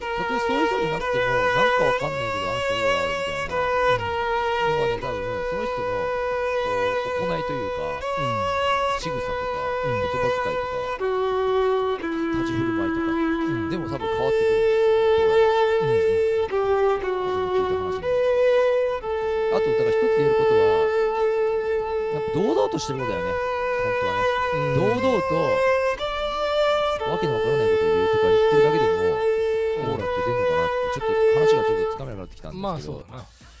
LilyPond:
\new Staff \with { instrumentName = "violin" } { \time 4/4 \tempo 4 = 60 ais'4 b'4 cis''4. b'8 | ais'4 b'2. | cis''4 b'2 fis'4 | e'2 a'2~ |
a'8 g'8 fis'4 b'4 a'4~ | a'2. b'4~ | b'4 c''4 d''4 a'4~ | a'2 b'4 a'4 | }